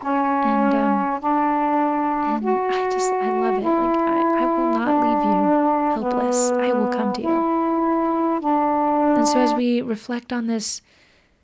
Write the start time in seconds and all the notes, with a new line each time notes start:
0.02 C#4
1.19 D4
2.41 F#4
3.60 E4
4.83 D4
5.99 B3
7.19 E4
8.40 D4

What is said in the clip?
and um and I just I love it. Like I I will not leave you helpless. I will come to you. And so as we reflect on this